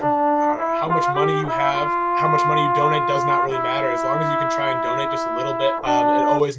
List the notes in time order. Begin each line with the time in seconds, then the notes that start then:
0.00 D4
0.57 E4
0.89 F4
1.15 G4
1.46 E4
1.74 F4
3.49 E4
5.85 D4